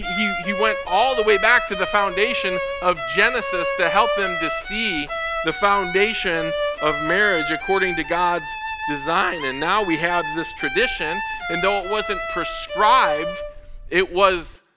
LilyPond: \new Staff \with { instrumentName = "violin" } { \time 4/4 \tempo 4 = 142 f''4 cis''4 dis''4 e''4 | dis''4 cis''2 e''4 | cis''4 d''4 e''4 fis''4 | e''4 fis''2 d''4 |
e''4 f''4 g''4 a''4~ | a''2 ais''16 c'''16 ais''8 a''4~ | a''4 g''4 a''4 f''4 | e''2 d''2 | }